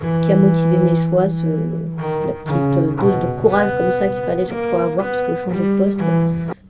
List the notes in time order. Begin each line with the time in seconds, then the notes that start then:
0.02 E3
1.99 D#3
2.49 C#3
3.00 B2
3.50 B3
4.50 A#3
5.00 B3
5.51 G3
6.00 E3